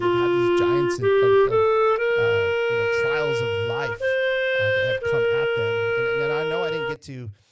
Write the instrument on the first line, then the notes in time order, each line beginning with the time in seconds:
clarinet
0.00 F4
1.00 G4
1.49 A4
1.97 A#4
4.00 C5
5.01 A#4